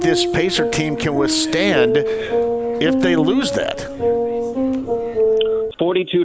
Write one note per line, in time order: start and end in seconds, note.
0.00 0.56 F4
0.56 1.13 A#3
1.14 1.71 D#4
1.71 2.28 A3
2.29 2.84 A#3
2.84 3.41 C4
3.41 3.98 C#4
3.99 4.54 A#3
4.54 4.83 C4
4.87 5.13 A#3
5.13 5.70 A3